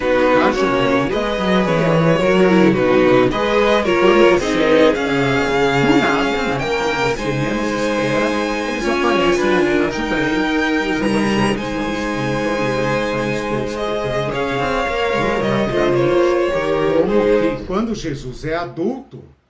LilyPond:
<<
  \new Staff \with { instrumentName = "violin" } { \time 4/4 \tempo 4 = 109 b'4 cis''4 dis''4 cis''4~ | cis''4 b'4 dis''4 cis''4 | dis''4 f''2. | g''4 gis''2.~ |
gis''2 g''2 | ais''4 gis''2.~ | gis''4 dis''4 f''2 | dis''4 cis''2 c''4 | }
  \new Staff \with { instrumentName = "violin" } { \time 4/4 fis'2 b'2 | ais'4 fis'4 b'4 ais'4 | gis'1 | ais'4 c''2. |
cis''4 b'8 ais'2~ ais'8~ | ais'4 c''2.~ | c''2 cis''2~ | cis''8 c''4. ais'4 gis'4 | }
  \new Staff \with { instrumentName = "viola" } { \time 4/4 dis'4 cis'4 gis'2 | fis'8 e'8 dis'4 gis'4 f'4 | dis'4 cis'2.~ | cis'4 dis'2. |
f'2 dis'2~ | dis'1~ | dis'4 gis'2 ais'4~ | ais'8 f'4. g'4 dis'4 | }
  \new Staff \with { instrumentName = "cello" } { \time 4/4 b4 ais4 gis8 fis8 e4 | fis4 b,4 gis4 ais4 | c'4 cis'4 cis4 cis'8 c'8 | ais4 gis2. |
cis'4 d'4 dis'2 | g4 gis2.~ | gis2 cis'8 c'8 ais8 gis8 | g8 a8 ais4 dis4 gis4 | }
>>